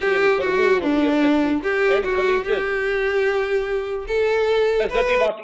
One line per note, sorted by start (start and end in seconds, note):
0.00 0.40 G4
0.40 0.81 F#4
0.81 1.62 D4
1.62 2.03 G4
2.03 2.44 F#4
2.44 4.06 G4
4.07 4.89 A4
4.89 5.28 B4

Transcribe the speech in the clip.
geen vermoë meer is nie en geliefdes is dit nie wat